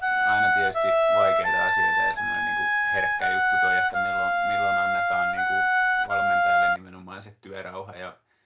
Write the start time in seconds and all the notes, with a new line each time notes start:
0.00 F#5
0.73 E5
1.43 A5
2.15 G#5
3.20 F#5
3.93 F5
5.35 F#5
6.08 F5